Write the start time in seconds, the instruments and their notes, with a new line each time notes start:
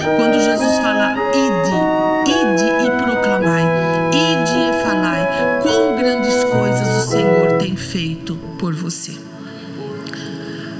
0.00 tuba D#4, trombone A#4, horn D#5, trumpet G5
0.27 tuba D4
0.57 tuba C4, trombone D#4, trumpet G#5
1.14 tuba C#4, trombone G#4, horn C#5, trumpet A#5
1.71 tuba D#4, trombone F#4, horn D#5
2.27 tuba E4, horn B4, trumpet G#5
2.55 trombone E4
2.84 tuba B3, trumpet F#5
3.12 trombone D#4
3.39 tuba E3, trombone E4, trumpet G#5
4.54 tuba E4
4.83 tuba D#4
5.10 tuba C#4, horn C#5
5.38 tuba B3
5.65 tuba A3, trumpet F#5
5.96 tuba B3, horn B4
6.49 tuba B2, trombone D#4
6.82 horn A4
7.08 tuba E3, trombone B3, horn G#4, trumpet E5